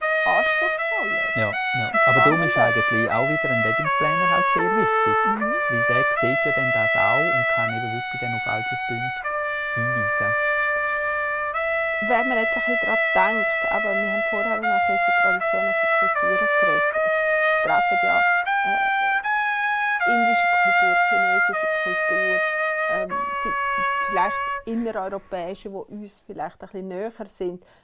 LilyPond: \new Staff \with { instrumentName = "trumpet" } { \time 4/4 \tempo 4 = 78 dis''4 e''4 fis''8 e''8 d''4 | e''4 cis''4 a'4 d''4 | e''2 fis''2 | d''2. e''4~ |
e''2. f''4 | e''4 d''4 dis''4 f''4 | g''4 gis''4 f''2 | dis''2 cis''2 | }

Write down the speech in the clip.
anspruchsvoller. Ja, ja. Aber darum ist eigentlich auch wieder ein Wedding Planner halt sehr wichtig, Mhm. weil der sieht ja dann das auch und kann eben wirklich dann auf all die Punkte hinweisen. Wenn man jetzt ein bisschen daran denkt, aber wir haben vorher ein bisschen von Traditionen, von Kulturen geredet. Es treffen ja äh, indische Kultur, chinesische Kultur, ähm, vi- vielleicht innereuropäische, die uns vielleicht ein bisschen näher sind.